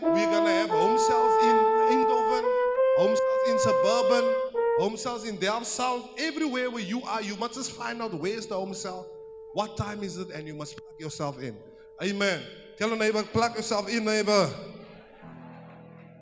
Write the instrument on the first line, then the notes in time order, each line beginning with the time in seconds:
horn
0.02 E4
0.69 A4
2.42 B4
2.76 C5
4.53 A#4
4.87 A4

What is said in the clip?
we're going to have home cells in Eindhoven, home cells in Suburban, home cells in Delft South. Everywhere where you are, you must just find out where's the home cell, what time is it, and you must plug yourself in. Amen. Tell a neighbor, plug yourself in, neighbor.